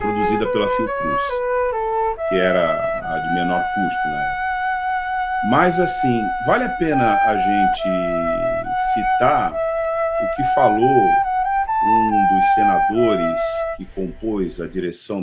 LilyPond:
\new Staff \with { instrumentName = "flute" } { \time 4/4 \tempo 4 = 139 gis'4 b'4 cis''4 b'4 | a'4 e''2 fis''4~ | fis''1~ | fis''1 |
g''4 fis''4 e''2 | fis''2 e''2 | fis''4 g''4 fis''8 g''8 a''4 | g''2 e''2 | }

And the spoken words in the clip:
produzida pela Fiocruz, que era a de menor custo na época. Mas, assim, vale a pena a gente citar o que falou um dos senadores que compôs a direção